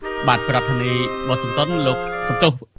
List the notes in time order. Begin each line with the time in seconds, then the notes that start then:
0.01 D#4 G4 A#4 D#5
0.85 C4 C5
1.67 F3 G#4 F5
2.10 D5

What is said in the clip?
បាទប្រធានាធិបតីវ៉ាស៊ីនតោនលោកសំទោស